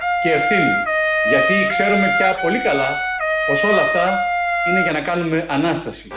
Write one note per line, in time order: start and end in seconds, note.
0.00 0.85 F5
0.85 1.69 D#5
1.69 2.34 F5
2.37 3.19 F#5
3.19 4.05 D#5
4.07 4.90 F5